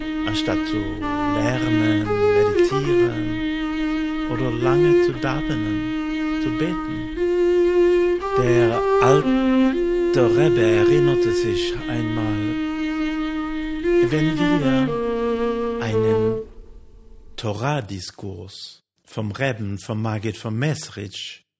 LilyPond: \new Staff \with { instrumentName = "viola" } { \time 4/4 \tempo 4 = 117 dis'2 d'4 dis'4 | gis'4 f'16 g'16 f'8 dis'2~ | dis'4 f'4 dis'2~ | dis'2 f'2 |
g'8 f'8 g'4 c'4 f'4~ | f'2. dis'4~ | dis'2. f'8 dis'8 | d'8 c'8 ais2 a4 | }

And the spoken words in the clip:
anstatt zu lernen, meditieren oder lange zu davenen, zu beten. Der alte Rebbe erinnerte sich einmal, wenn wir einen Torah-Diskurs vom Reben, vom Magid von Mesrich